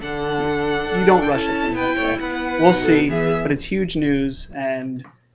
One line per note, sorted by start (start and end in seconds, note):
0.00 0.85 D3
0.00 1.32 D4
0.00 1.75 A4
0.00 1.21 F#5
0.85 1.29 D4
1.21 1.31 G5
1.31 1.72 C#4
1.31 2.64 E4
1.31 1.74 A5
1.72 1.94 B3
1.72 1.95 B4
1.72 2.18 G5
1.95 2.19 A3
1.95 2.17 C#5
2.19 2.63 B3
2.19 2.82 B4
2.19 3.07 F#5
2.64 3.07 B2
2.64 3.07 D#4
2.82 3.04 A4
3.07 3.51 E3
3.07 3.51 B3
3.07 3.52 G#4
3.07 3.53 E5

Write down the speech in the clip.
you don't rush a thing like that. We'll see, but it's huge news. And